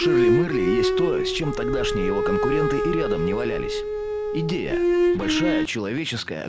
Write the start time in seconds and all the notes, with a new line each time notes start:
0.00 F4
0.48 F#4
1.41 G#4
4.70 F4
5.21 D#4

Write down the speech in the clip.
Ширли Мырли есть то, с чем тогдашние его конкуренты и рядом не валялись. Идея. Большая человеческая,